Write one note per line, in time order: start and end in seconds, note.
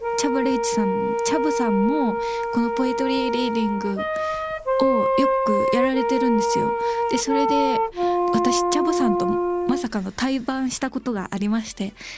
0.00 3.95 A#4
3.95 4.61 D#5
4.65 5.91 C5
5.91 7.23 A#4
7.24 7.90 A4
7.91 9.89 F4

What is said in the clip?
チャボレイチさん、チャボさんも、このポエトリーリーディングをよくやられてるんですよ。で、それで、私、チャボさんとまさかの対バンしたことがありまして、